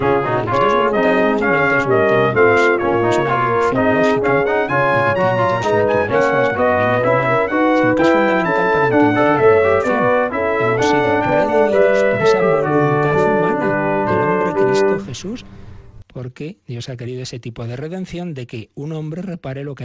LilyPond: <<
  \new Staff \with { instrumentName = "trumpet" } { \time 4/4 \tempo 4 = 128 gis'4 cis''4 dis''4 f''4 | dis''4 f''4 cis''2 | dis''4 f''8 fis''8 gis''4 ais''4~ | ais''8 gis''8 fis''4 dis''4 e''4 |
fis''4 g''4 a''4 fis''4 | e''4 d''4 e''4 fis''4 | g''8 fis''8 e''2 d''4~ | d''4 b'4 c''4 b'4 | }
  \new Staff \with { instrumentName = "horn" } { \time 4/4 f'8 fis'8 gis'2. | ais'4 f'2 ais'4 | gis'2 cis''2 | b'4 cis''4 b'4. ais'8 |
b'2 a'4. d''8 | cis''4 b'4 a'2 | d''2 cis''4 a'4~ | a'4 g'4 a'4 g'4 | }
  \new Staff \with { instrumentName = "trombone" } { \time 4/4 cis'8 dis'8 f'4 dis'4 cis'4~ | cis'4 c'4 cis'8 dis'8 f'4 | dis'4 cis'8 dis'8 f'4 fis'8 f'8 | dis'4 cis'4 fis'4 e'4 |
fis'4 e'2 d'8 a'8~ | a'8 g'8 fis'4 e'4 d'4~ | d'4 b'4 a'8 g'8 fis'4 | d'1 | }
  \new Staff \with { instrumentName = "tuba" } { \time 4/4 cis4 cis'4 c'4 cis'4 | g4 a4 ais2 | c'4 cis'4 cis4 fis4 | gis4 ais4 b4 cis'4 |
dis'4 e'4 cis'4 d'4 | a4 b4 cis'4 d'8 cis'8 | b8 a8 g4 a4 d4 | fis4 g4 fis4 g4 | }
>>